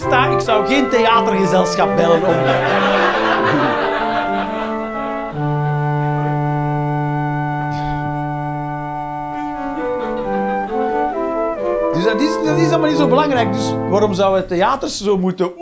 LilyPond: <<
  \new Staff \with { instrumentName = "flute" } { \time 4/4 \tempo 4 = 135 c''8 d''8 e''2 d''4~ | d''4 e''4 d''4 c''4 | d''8 e''8 f''4 e''2 | fis''1~ |
fis''1~ | fis''2. g''4 | fis''4 e''4 d''4 c''4 | b'2 a'2 | }
  \new Staff \with { instrumentName = "horn" } { \time 4/4 g'4 c''2. | b'4 c''4 b'4 a'8 g'8 | f'8 g'8 a'2.~ | a'1~ |
a'1~ | a'2 b'2 | a'4 g'8 a'8 b'4 a'4~ | a'4 gis'4 e'2 | }
  \new Staff \with { instrumentName = "saxophone" } { \time 4/4 e'8 f'8 g'4 a'2 | g'2~ g'8 f'8 e'4 | d'2. cis'4 | d'1~ |
d'1~ | d'1 | c'8 d'8 e'4 f'8 e'4. | f'4 e'8 d'8 c'2 | }
  \new Staff \with { instrumentName = "double bass" } { \time 4/4 c4 c'8 b8 a8 g8 f4 | g4 c4 g4 a4 | ais4 a8 g8 a2 | d1~ |
d1~ | d4 d'8 cis'8 b8 a8 g4 | a8 b8 c'4 gis4 a4 | d4 e4 a,2 | }
>>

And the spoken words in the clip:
sta, ik zou geen theatergezelschap bellen om... Dus dat is, dat is allemaal niet zo belangrijk. Dus waarom zouden theaters zo moeten...